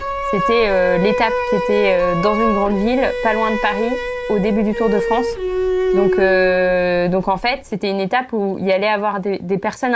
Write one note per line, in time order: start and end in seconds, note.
0.00 0.66 C#5
0.66 1.99 B4
1.99 2.66 C#5
2.70 4.72 B4
4.72 5.36 A#4
5.36 6.71 F#4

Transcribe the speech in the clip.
c'était l'étape qui était dans une grande ville pas loin de Paris au début du Tour de France donc, euh, donc en fait, c'était une étape où il y allait avoir des, personnes